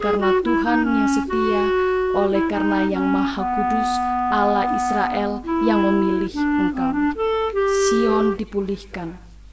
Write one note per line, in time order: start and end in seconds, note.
0.00 0.19 G#4
0.19 0.40 F#4
0.43 0.64 E4
0.64 0.84 D#4
0.84 1.25 C#4
1.27 2.30 F#4
2.30 2.51 E4
2.51 2.91 D#4
2.91 3.33 C#4
3.36 5.44 B3
5.44 6.27 E4
6.33 6.72 D4
6.72 6.92 C4
6.92 7.13 D4
7.15 7.52 A4
7.52 8.36 G4